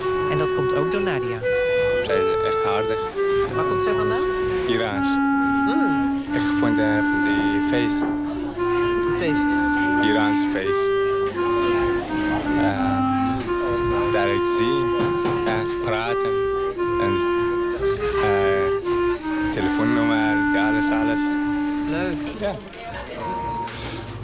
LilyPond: \new Staff \with { instrumentName = "clarinet" } { \time 4/4 \tempo 4 = 86 fis'2 b'4 a'4~ | a'8 g'8 fis'2 cis'4~ | cis'4 d'2.~ | d'16 f'4 d'2 g'8.~ |
g'16 f'4 dis'8 d'8 c'4 f'8.~ | f'2. g'4 | f'4. g'16 gis'16 g'4 f'8 dis'8 | d'1 | }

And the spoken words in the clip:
En dat komt ook door Nadia. Zij is echt hardig. Waar komt zij vandaan? Iraans. Mm, Ik vond van die feest. Feest. Iraanse feest. Uh, daar ik zie, ja, praten. En uh, telefoonnummer, alles, alles. Leuk. Ja.